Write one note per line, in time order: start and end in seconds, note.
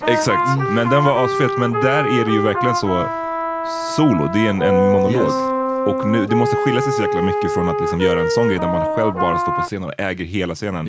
0.02 0.28 D#4
0.28 0.57 F4
0.59 0.84 G4
0.84 1.13 F4
1.14 1.71 G4
1.73 2.27 G#4
2.27 2.54 G4
2.54 2.82 F4
2.85 4.57 E4
4.58 5.15 B3
5.15 6.29 C4
6.29 7.98 G#4
7.98 8.56 A#4
8.57 9.15 D#4
9.16 9.68 F4